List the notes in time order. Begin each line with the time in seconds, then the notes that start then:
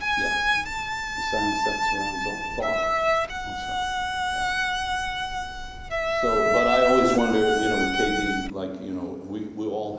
0.00 G#5
0.65 A5
2.61 E5
3.29 F#5
5.90 E5
7.18 F#5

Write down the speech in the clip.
Yeah, The silence that surrounds all thought also. yeah. So, but I always wonder, you know, with KD, like, you know, we, we all